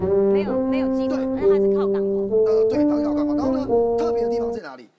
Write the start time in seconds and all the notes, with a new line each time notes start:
0.00 G3
0.47 C4
1.39 G3
2.30 A3
2.72 D4
3.42 C4
3.68 A#3